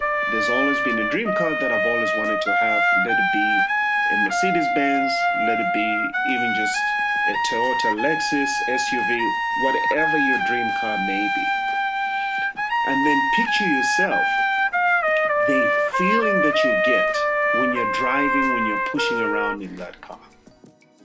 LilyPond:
\new Staff \with { instrumentName = "trumpet" } { \time 4/4 \tempo 4 = 98 d''2 dis''2 | f''4 g''4 gis''4 f''4~ | f''2 fis''4 gis''4 | ais''4 gis''2 ais''4~ |
ais''16 gis''8. g''2.~ | g''8 gis''16 ais''4~ ais''16 gis''4 g''4 | f''8 dis''8 d''4 c''8 d''8 dis''4 | d''4 c''2 ais'4 | }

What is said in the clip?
There's always been a dream car that I've always wanted to have. Let it be a Mercedes Benz, let it be even just a Toyota Lexus SUV, whatever your dream car may be. And then picture yourself the feeling that you get when you're driving, when you're pushing around in that car.